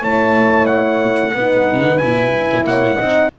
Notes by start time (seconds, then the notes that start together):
0.00 A3 E4 C#5 A5
0.66 F#5
1.33 B3 D#4 B4
1.97 E4 G#5
2.64 A#3 C#5 F#5
2.95 C4 D#4 D#5